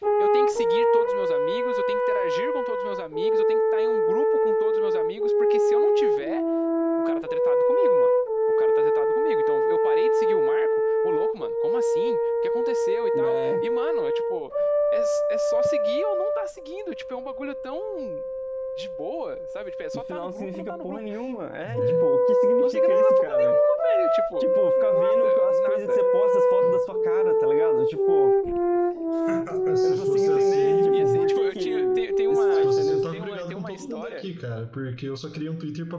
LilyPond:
\new Staff \with { instrumentName = "horn" } { \time 4/4 \tempo 4 = 58 gis'8 ais'8 b'2 a'4~ | a'4 gis'4 e'4 b'4 | a'2. ais'4~ | ais'2 d''2 |
c''1~ | c''4 b'4 c''8 d''8 e''8 c''8~ | c''4 b'4 a'4 g'8 f'8 | e'8 fis'8 g'4. fis'8 g'4 | }